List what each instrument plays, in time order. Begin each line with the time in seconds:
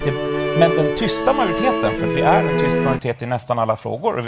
0.00 cello D3, viola F#4, violin A4 D5
0.99 cello A3, viola E4, violin C#5
1.97 cello E3, violin G#4 B4
2.51 viola B3